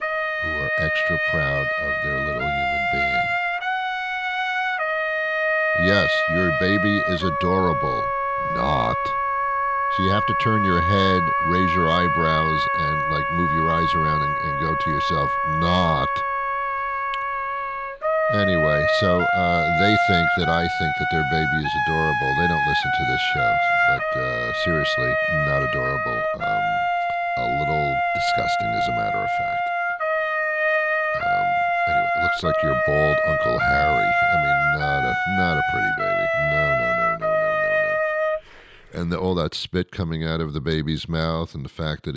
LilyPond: \new Staff \with { instrumentName = "trumpet" } { \time 4/4 \tempo 4 = 50 dis''2 f''4 fis''4 | dis''2 cis''2~ | cis''1~ | cis''2. dis''4 |
f''4 fis''4 gis''4 fis''8 f''8 | dis''2 f''2~ | f''4 dis''4 f''4 dis''4 | f''4 fis''4 e''4 dis''4 | }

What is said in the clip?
who are extra proud of their little human being. Yes, your baby is adorable. Not. So you have to turn your head, raise your eyebrows, and like move your eyes around and, and go to yourself, not. Anyway, so uh, they think that I think that their baby is adorable. They don't listen to this show, but uh, seriously, not adorable. Um, a little disgusting, as a matter of fact. Um, anyway, it looks like your bald Uncle Harry. I mean, not a not a pretty baby. No, no, no, no, no, no, no. And the, all that spit coming out of the baby's mouth and the fact that